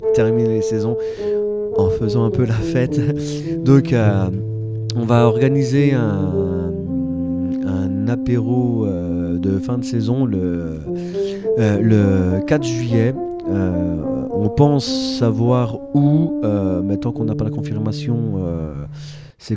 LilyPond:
\new Staff \with { instrumentName = "tuba" } { \time 4/4 \tempo 4 = 105 a2 gis4 a8 gis8 | fis8 e8 d4 e4 a,4~ | a,4 a4 d4 g4 | c'1~ |
c'2. f8 g8 | a8 f8 c'8 d'8 e'8 c'8 f'8 e'8 | d'8 c'8 ais4 c'4 cis'4 | d'2 d2 | }